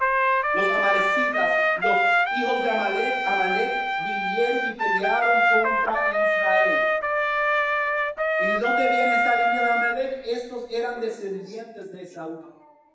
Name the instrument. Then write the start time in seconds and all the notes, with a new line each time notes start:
trumpet
0.00 C5
0.43 D5
1.33 D#5
1.81 F5
2.25 G5
4.78 A5
5.02 G5
5.21 F5
5.64 C5
5.93 D5
6.12 D#5
7.01 D5
8.17 D#5
8.63 F5